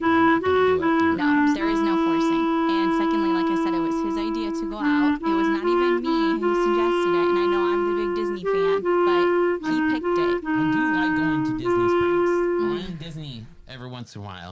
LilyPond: \new Staff \with { instrumentName = "clarinet" } { \time 4/4 \tempo 4 = 150 e'4 fis'4 e'4 d'4 | e'1~ | e'1 | d'4 e'4 f'4 e'4 |
f'1~ | f'4 g'4 f'2 | dis'4 f'4 dis'2~ | dis'4 f'2. | }